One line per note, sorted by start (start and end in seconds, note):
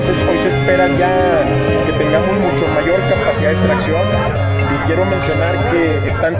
0.00 0.49 C4
0.00 0.48 D#4
0.00 0.96 G#4
0.00 0.48 D#5
0.49 1.45 C#4
0.49 0.98 C#4
0.49 0.97 F5
0.97 1.95 D#4
0.97 1.44 G4
0.97 2.42 D#5
1.44 1.92 C4
1.44 1.92 G#4
1.92 2.40 G#3
1.92 2.90 G#4
1.92 2.41 C5
2.41 2.63 C#4
2.41 3.84 C#5
2.41 3.36 F5
2.63 2.87 C4
2.90 3.13 A#3
2.90 3.86 A#4
3.13 3.37 G#3
3.36 3.85 F#3
3.36 4.32 D#5
3.84 4.33 G#3
3.84 6.25 G#4
3.84 4.32 C5
4.33 6.25 C#3
4.33 6.25 C#5
4.33 6.25 F5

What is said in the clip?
se, espera ya que tengamos mucho mayor capacidad de extracción y quiero mencionar que están